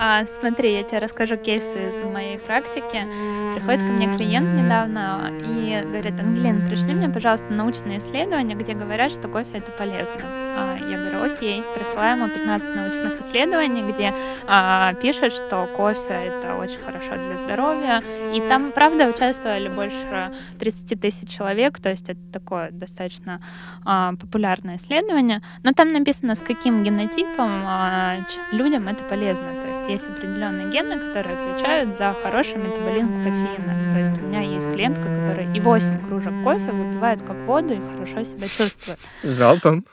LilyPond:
\new Staff \with { instrumentName = "cello" } { \time 4/4 \tempo 4 = 50 ais4 a4 ais8 gis8 g8 f8 | dis4 f4 ais,2 | ais8 c'8 d'8 ais8 dis'8 d'8 c'4 | b2 c'4 a8 ais8 |
c'4 f2.~ | f2 e'4 f'4 | c'4 d'4 c'8 ais8 a8 g8 | f8 d8 e8 f8 g4 c4 | }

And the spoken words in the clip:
А, смотри, я тебе расскажу кейс из моей практики. Приходит ко мне клиент недавно и говорит, Ангелина, пришли мне, пожалуйста, научные исследования, где говорят, что кофе это полезно. А, я говорю, окей, присылаю ему 15 научных исследований, где а, пишет, что кофе это очень хорошо для здоровья. И там, правда, участвовали больше 30 тысяч человек, то есть это такое достаточно а, популярное исследование. Но там написано, с каким генотипом а, людям это полезно. То есть есть определенные гены, которые отвечают за хороший метаболизм кофеина. То есть у меня есть клиентка, которая и 8 кружек кофе выпивает как воду и хорошо себя чувствует. Залпом.